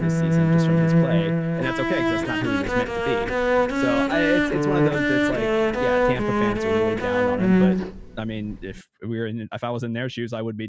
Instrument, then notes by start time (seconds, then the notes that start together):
cello
0.00 E3
1.62 E4
2.26 D#4
2.45 C#4
2.67 B3
2.86 A#3
3.29 B3
3.69 C#4
4.10 D4
4.53 D3
4.93 D4
5.35 A3
5.74 B3
6.18 G#3
6.56 A3
7.00 B3
7.38 F#3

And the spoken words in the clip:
this season just from his play. And that's okay because that's not who he was meant to be. So I, it's, it's one of those that's like, yeah, Tampa fans are really down on him. But I mean, if we were in, if I was in their shoes, I would be